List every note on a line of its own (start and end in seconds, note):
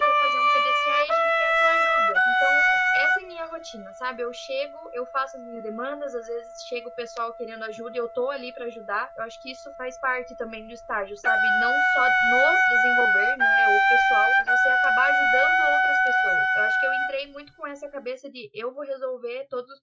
0.00 1.07 D5
1.09 2.14 E5
2.14 3.20 F#5
3.20 11.24 E5
11.24 13.38 F#5
13.39 14.46 G5
14.46 17.14 F#5